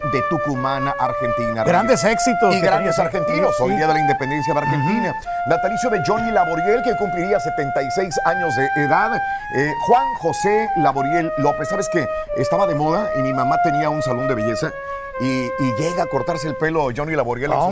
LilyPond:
\new Staff \with { instrumentName = "flute" } { \time 4/4 \tempo 4 = 115 d''4 cis''4 d''4 e''4 | f''4 e''4 d''4 g''4 | a''2 f''2~ | f''2.~ f''8 g''8~ |
g''2 gis''8 ais''4 gis''8~ | gis''8 g''8 f''8 dis''2 d''8~ | d''8 dis''4 f''4 dis''4. | cis''4 c''2. | }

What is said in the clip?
de Tucumán, Argentina. Grandes Reyes. éxitos Y grandes argentinos. sí, Hoy día de la independencia de Argentina. Natalicio de Johnny Laboriel, que cumpliría 76 años de edad. Eh, Juan José Laboriel López. ¿Sabes qué? Estaba de moda y mi mamá tenía un salón de belleza. Y, y llega a cortarse el pelo Johnny Laboriel en